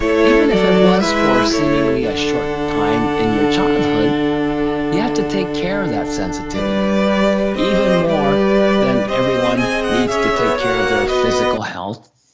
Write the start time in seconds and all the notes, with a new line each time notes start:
0.00 A3 E4 A4 C#5
0.50 F#3 F#4 D5
0.99 G#3 E4 B4 E5
1.51 A3 A4 C#5
2.00 D3 D4 F#5
6.53 G3 B4 D5
7.06 G4
7.54 C4 C5 D#5
8.07 G3 B4 D5
9.08 C4 C5 D#5
9.57 G#4 D#5 G#5
9.83 F#5
10.07 C#4 C#5 E5
10.35 B3
10.59 A#3 F#4 F#5
11.07 B3 B4 D#5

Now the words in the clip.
even if it was for seemingly a short time in your childhood, you have to take care of that sensitivity. Even more than everyone needs to take care of their physical health